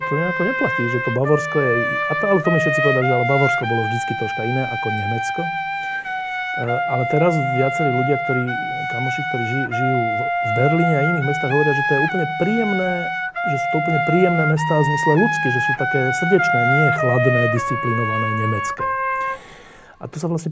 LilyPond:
\new Staff \with { instrumentName = "trumpet" } { \time 4/4 \tempo 4 = 99 c''2 d''2 | dis''4 f''4 g''2~ | g''2 fis''4 f''4~ | f''2 fis''2 |
f''2~ f''8 fis''8 gis''4 | fis''2 f''2 | ais''4 gis''4 fis''4 f''4 | dis''4 cis''2 c''4 | }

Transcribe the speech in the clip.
to nejako neplatí, že to Bavorsko je... A to, ale to mi všetci povedali, že ale Bavorsko bolo vždycky troška iné ako Nemecko. E, ale teraz viacerí ľudia, ktorí, kamoši, ktorí žijú v Berlíne a iných mestách, hovoria, že to je úplne príjemné, že sú to úplne príjemné mestá v zmysle ľudské, že sú také srdečné, nie chladné, disciplinované, nemecké. A tu sa vlastne